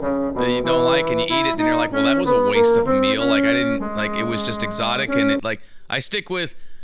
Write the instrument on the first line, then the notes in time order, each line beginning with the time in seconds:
bassoon
0.00 C#3
0.34 B2
0.63 E3
1.29 E4
1.57 D#4
1.91 C#4
2.24 B3
2.53 A#3
2.84 C4
3.17 C#4
3.79 G#3
5.07 C#4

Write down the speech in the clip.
that you don't like and you eat it, then you're like, well, that was a waste of a meal. Like I didn't like it was just exotic, and it like I stick with.